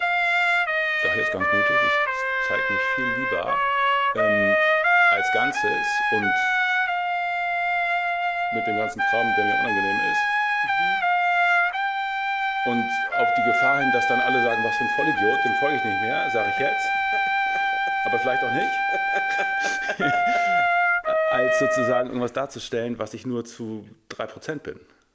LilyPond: \new Staff \with { instrumentName = "trumpet" } { \time 4/4 \tempo 4 = 87 f''4 dis''4 d''4 c''4~ | c''4 cis''4 dis''4 f''8 fis''8 | gis''4 fis''4 f''2~ | f''4 g''4 gis''4. g''8 |
f''4 g''2 f''4 | g''4 gis''4 g''2~ | g''1~ | g''4 f''4. dis''4. | }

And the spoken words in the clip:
sage jetzt ganz mutig, ich zeige mich viel lieber ähm, als Ganzes und mit dem ganzen Kram, der mir unangenehm ist. Und auf die Gefahr hin, dass dann alle sagen, was für ein Vollidiot, dem folge ich nicht mehr, sage ich jetzt. Aber vielleicht auch nicht. als sozusagen irgendwas darzustellen, was ich nur zu 3% bin,